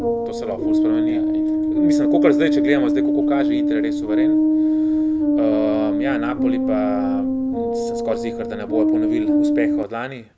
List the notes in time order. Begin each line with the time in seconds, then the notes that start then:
0.00 A#3
0.61 D#4
1.74 D4
4.04 D#4
5.19 D4
6.37 C4
7.52 A#3
8.67 D#4
9.24 D4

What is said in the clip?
to se lahko spremeni. Ja, itak. Mislim, kako zdaj, če gledamo, zdaj, kako kaže Inter, je res suveren. Um, ja, Napoli pa sem skoraj zihar, da ne bojo ponovili uspeha od lani.